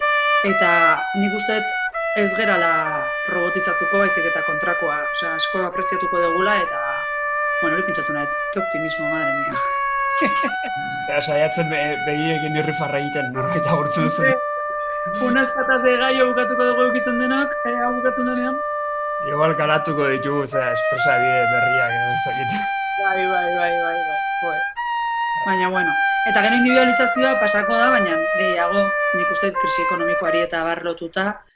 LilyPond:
\new Staff \with { instrumentName = "trumpet" } { \time 4/4 \tempo 4 = 63 d''8 e''8 fis''4 e''4 d''4~ | d''2 cis''4 d''4~ | d''4 e''4 cis''4 fis''4~ | fis''2 d''2~ |
d''1~ | d''4. dis''8 f''4 g''4~ | g''2 ais''4 g''4 | f''8 dis''8 d''8 dis''8 d''4 c''8 d''16 dis''16 | }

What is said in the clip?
Eta nik uste ez gerala robotizatuko baizik eta kontrakoa, osea, asko apreziatuko degula eta bueno, hori pentsatu nahet, ke optimismo, madre mia. Zera, saiatzen be, begiekin irri farra egiten, norbait agurtzen duzu. Unas patas de gallo bukatuko dugu eukitzen denok, eh, bukatzen denean. Igual garatuko ditugu, zera, espresa bide berriak ez dakit. Bai, bai, bai, bai, bai, joe. Baina, bueno, eta gero individualizazioa pasako da, baina gehiago nik uste krisi ekonomikoari eta barlotuta